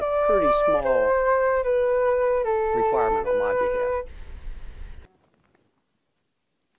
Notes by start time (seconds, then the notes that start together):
0.00 D5
0.84 C5
1.63 B4
2.44 A4
3.24 B4